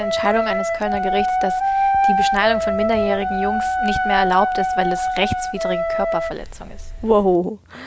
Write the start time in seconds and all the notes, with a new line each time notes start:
0.00 E5
0.83 F#5
1.59 G5
2.39 E5
3.17 F#5
5.54 E5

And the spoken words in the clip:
Entscheidung eines Kölner Gerichts, dass die Beschneidung von minderjährigen Jungs nicht mehr erlaubt ist, weil es rechtswidrige Körperverletzung ist. Wow.